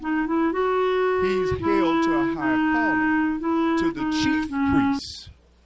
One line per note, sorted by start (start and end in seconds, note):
0.00 0.26 D#4
0.26 0.52 E4
0.52 1.57 F#4
1.59 2.37 E4
2.37 3.39 D#4
3.39 3.92 E4
3.94 4.47 D#4
4.47 4.99 C#4